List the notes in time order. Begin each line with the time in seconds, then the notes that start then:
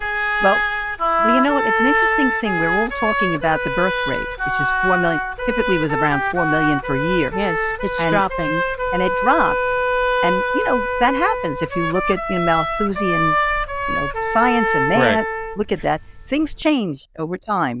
0.00 G#4
0.98 E4
1.47 A4
2.44 G#4
2.90 C#5
3.41 B4
4.38 F#4
5.38 B4
5.88 A4
6.09 G4
6.34 F#4
6.82 B4
7.31 A4
7.78 B4
8.29 C5
8.78 B4
11.70 C#5
11.93 D5
12.15 E5
12.94 D5
13.67 C#5
14.14 A4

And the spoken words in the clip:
Well, well, you know, it's an interesting thing. We're all talking about the birth rate, which is four million. Typically, was around four million per year, Yes, it's And- dropping. and it dropped. And you know that happens if you look at you know Malthusian, you know, science and math. Right. Look at that. Things change over time.